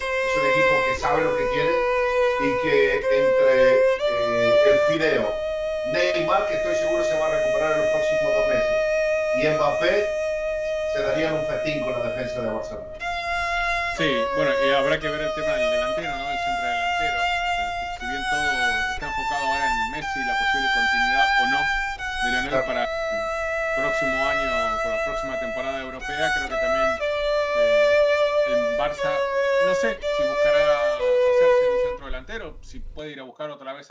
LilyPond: \new Staff \with { instrumentName = "violin" } { \time 4/4 \tempo 4 = 60 c''4 b'2 c''4 | d''4 dis''2.~ | dis''1~ | dis''4 f''4 cis''4 dis''4 |
f''2 fis''4 a''4 | g''2 fis''8 e''4.~ | e''2 fis''8 e''8 d''4~ | d''4 cis''4 d''4 b'4 | }